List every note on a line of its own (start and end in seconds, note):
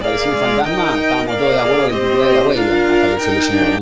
0.00 0.32 A#3
0.00 0.63 G#4
0.00 0.63 D5
0.00 0.63 F5
0.33 0.64 G#3
0.63 1.26 D#4
0.63 1.59 A#4
0.63 1.28 D#5
0.63 1.26 G5
1.26 1.89 A#3
1.26 1.92 D5
1.26 1.89 F5
1.60 1.91 G#4
1.89 2.53 C4
1.89 2.53 G4
1.89 2.55 C5
1.89 2.52 D#5
2.53 3.17 D4
2.53 3.16 F4
2.53 3.79 A#4
2.53 3.18 F5
3.17 3.79 D#4
3.17 3.50 D#4
3.17 3.79 G5
3.50 3.79 D4